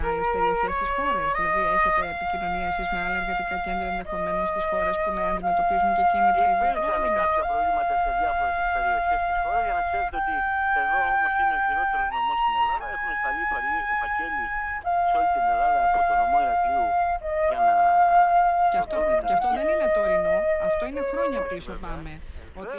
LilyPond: \new Staff \with { instrumentName = "flute" } { \time 4/4 \tempo 4 = 89 ais'4 cis''4 dis''4 f''4~ | f''2 dis''2 | f''2 dis''4 f''4~ | f''2. g''4~ |
g''2 ais''4 gis''4~ | gis''2 f''2~ | f''4. dis''8 f''2 | dis''8 f''16 fis''16 dis''2 cis''4 | }